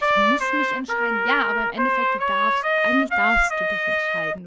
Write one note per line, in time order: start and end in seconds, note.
0.00 0.40 D5
0.40 0.84 C5
0.88 1.76 A#4
1.77 2.19 C5
2.19 2.63 C#5
2.63 3.06 D#5
3.10 3.50 F5
3.50 4.37 D#5